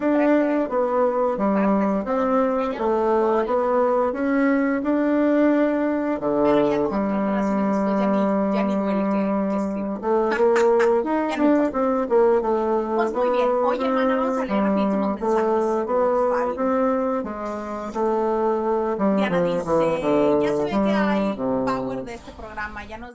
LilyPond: \new Staff \with { instrumentName = "bassoon" } { \time 4/4 \tempo 4 = 87 d'4 b4 g4 c'4 | a4 b4 cis'4 d'4~ | d'4 d4 g2~ | g2~ g8 a8 ais4 |
dis'8 d'8 c'8 ais8 a4 b4 | c'4 g4 a4 b4 | c'4 gis4 a4. g8 | f8 e8 d4 g4 c4 | }